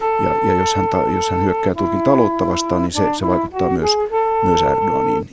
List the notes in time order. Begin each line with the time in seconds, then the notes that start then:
0.00 A4
1.72 E4
2.92 D4
3.19 E4
3.50 F#4
3.79 G#4
4.09 A4